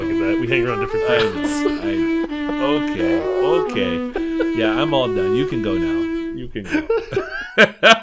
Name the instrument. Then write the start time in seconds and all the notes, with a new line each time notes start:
viola
0.00 E4
0.47 F4
0.67 G4
0.89 A4
1.33 D4
1.82 E4
2.29 D4
2.98 E4
3.21 F#4
3.65 B3
4.15 E4
5.03 F#4
5.51 E4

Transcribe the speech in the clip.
Look at that. We hang around different I know. crowds. I know. Okay. Okay. Yeah, I'm all done. You can go now. You can go.